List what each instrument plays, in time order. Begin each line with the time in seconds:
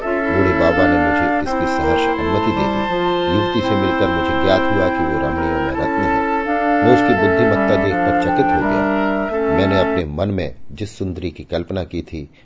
0.00 bassoon C#4, clarinet F4, oboe A4, flute E5
0.22 clarinet E4
0.70 bassoon D4, clarinet D4, flute F5
1.44 bassoon C4, clarinet E4, oboe C5, flute G5
1.81 bassoon A#3
2.16 bassoon A3, flute A5
2.54 bassoon G3
2.88 bassoon F3, clarinet F4
3.56 bassoon C4, clarinet E4
3.62 flute G5
5.36 oboe A#4
5.72 bassoon C#4, oboe A4, flute A5
6.44 clarinet D4, bassoon D4, flute F5
7.15 bassoon A3, clarinet C#4, flute E5
7.53 bassoon G3
7.87 bassoon F3, clarinet D4, flute F5
8.26 flute G5
8.59 bassoon G3, oboe A#4, flute E5
9.29 bassoon A3, clarinet C#4, oboe A4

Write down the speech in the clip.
बूढ़े बाबा ने मुझे इसकी सहर्ष अनुमति दे दी। युवती से मिलकर मुझे ज्ञात हुआ कि वो रमणियों में रत्न है। मैं उसकी बुद्धिमत्ता देखकर चकित हो गया। मैंने अपने मन में जिस सुंदरी की कल्पना की थी,